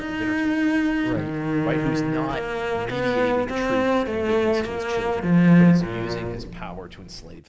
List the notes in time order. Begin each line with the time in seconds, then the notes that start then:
0.00 D#4
1.16 D#3
2.30 A#3
2.89 B3
3.49 C4
4.06 A3
4.64 A#3
5.22 F3
5.80 A#2